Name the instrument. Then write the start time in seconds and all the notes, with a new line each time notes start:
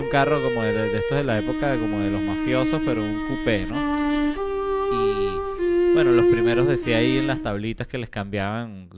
viola
0.00 A#4
1.29 D#4
3.73 D4
4.36 G4
5.58 F4
6.82 D#4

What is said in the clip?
un carro como de, de, estos de la época como de los mafiosos, pero un coupé, ¿no? Y bueno, los primeros decía ahí en las tablitas que les cambiaban,